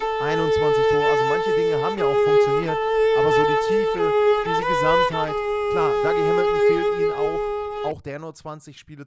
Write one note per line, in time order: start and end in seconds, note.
0.00 1.97 A4
1.97 2.63 G#4
2.67 3.97 A4
3.97 4.45 G#4
4.45 4.62 A4
4.62 5.11 B4
5.11 5.27 A4
5.27 7.90 G#4